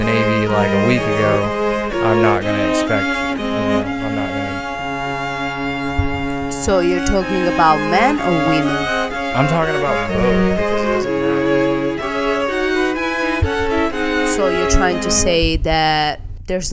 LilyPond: <<
  \new Staff \with { instrumentName = "violin" } { \time 4/4 \tempo 4 = 125 dis''1 | cis''4 dis''4 f''4 dis''4 | f''1~ | f''2~ f''8 fis''8 gis''4~ |
gis''4 f''4 fis''4 f''4 | fis''8 f''8 dis''2 cis''4~ | cis''4 e''4 fis''4 gis''4 | fis''8 e''8 fis''4 e''4 dis''4 | }
  \new Staff \with { instrumentName = "violin" } { \time 4/4 c''4 ais'8 c''8 cis''4 c''4 | ais'4 gis'2.~ | gis'1~ | gis'1 |
c''4 cis''4 dis''4 cis''4~ | cis''2 c''4 gis'4~ | gis'4 cis''4. b'4. | a'4 gis'2. | }
  \new Staff \with { instrumentName = "viola" } { \time 4/4 gis'4 ais'4 gis'8 g'8 gis'4 | f'4 dis'4 cis'4 c'4 | cis'1~ | cis'2. dis'4 |
gis'1 | fis'8 gis'8 ais'4 gis'8 fis'8 e'4~ | e'4 gis'4 fis'4 e'8 dis'8 | cis'8 e'8 dis'4 cis'4 c'4 | }
  \new Staff \with { instrumentName = "cello" } { \time 4/4 gis4 g4 dis4 gis4 | ais4 c'4 cis'4 gis4 | cis'2 cis2~ | cis2 cis'4 c'4 |
gis4 cis'4. c'8 cis'8 c'8 | ais8 gis8 fis4 gis4 cis4~ | cis4 cis'4 dis'4 e'4 | cis'4 c'4 cis'4 gis4 | }
>>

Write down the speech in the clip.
the Navy like a week ago, I'm not gonna expect, you know, I'm not gonna. So you're talking about men or women? I'm talking about both because it doesn't matter. Okay. So you're trying to say that there's